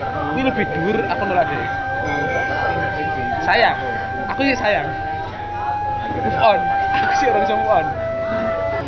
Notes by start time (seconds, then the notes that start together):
0.00 G5
5.32 G#5
6.17 G5
7.93 E5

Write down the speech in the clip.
Ini lebih dur aku nolak dia. Sayang. Aku sih sayang. Move on. Aku sih orang move on.